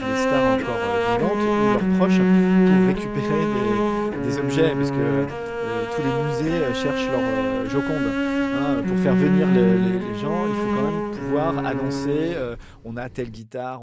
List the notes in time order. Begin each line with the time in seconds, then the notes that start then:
0.00 C4
0.61 A#3
1.20 G#3
1.80 F#3
2.94 G#3
4.14 C#3
5.28 A#3
6.48 C4
7.66 C#4
8.83 F#3
10.00 G#3
11.16 C#3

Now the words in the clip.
les stars encore vivantes ou leurs proches pour récupérer des des, objets, parce que euh, euh, tous les musées euh, cherchent leur Joconde. Hein, pour faire venir les, gens, il faut quand même pouvoir annoncer on a telle guitare,